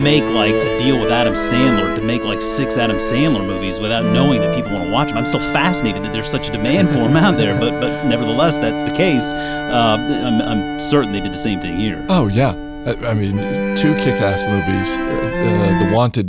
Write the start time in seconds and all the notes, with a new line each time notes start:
0.00 A2 E4 A4 C#5
0.67 A3
1.01 D5
1.32 G#3 B4 E5
1.98 A3 A4 C#5
3.97 F3 A3 D5
4.32 E3
4.65 D3 D4 F5
6.02 F#5
13.32 G3 B4 G5
14.65 C4 E4 C5
15.31 F3 F4 A5
15.66 E4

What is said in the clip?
make like a deal with Adam Sandler to make like six Adam Sandler movies without knowing that people want to watch them. I'm still fascinated that there's such a demand for them out there, but but nevertheless, that's the case. Uh, I'm, I'm certain they did the same thing here. Oh yeah, I mean, two kick-ass movies. Uh, uh, the Wanted